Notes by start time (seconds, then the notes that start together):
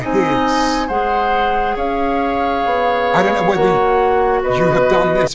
0.00 C4 D#4 D#5 G#5
0.87 G#3 G#4 C5 F#5
1.75 C#4 C#5 F5
2.65 B3
3.52 A#3 F#4 F#5
4.43 B3 B4 D#5